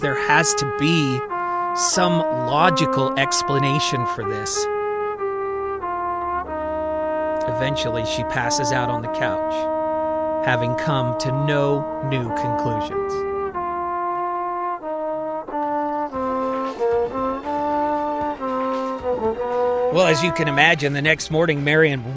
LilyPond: \new Staff \with { instrumentName = "trombone" } { \time 4/4 \tempo 4 = 93 gis'2 f'4 dis'4 | c'4 f'4. g'8 gis'4 | g'4 f'4 dis'2~ | dis'4 d'4 dis'2~ |
dis'2. d'4 | g'4 f'2 dis'4 | d'4 c'4 ais8 c'8 d'4~ | d'8 c'4 b16 a16 b4 e'4 | }